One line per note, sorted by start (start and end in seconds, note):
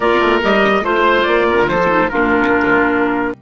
0.00 0.19 A#3
0.00 0.42 F4
0.00 0.83 A#4
0.00 0.42 D5
0.19 0.40 A3
0.42 0.83 G3
0.42 0.83 G4
0.42 0.84 D#5
0.83 1.25 A3
0.83 1.87 F4
0.83 1.47 C5
0.83 1.22 C5
1.22 1.68 A#3
1.22 1.64 D5
1.49 1.70 A#4
1.68 2.10 F3
1.68 2.10 A4
1.68 2.09 C5
1.87 2.08 D#4
2.09 3.34 A#3
2.09 3.34 D4
2.09 3.34 F4
2.09 3.34 A#4